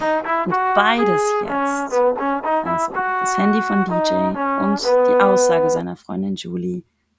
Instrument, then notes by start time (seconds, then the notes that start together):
trombone
0.00 D#4
0.24 E4
0.50 F#4
0.97 G#4
1.48 C#4
1.90 B3
2.19 C#4
2.44 D#4
2.65 E4
2.95 F#4
3.89 D#4
4.34 C#4
4.83 B3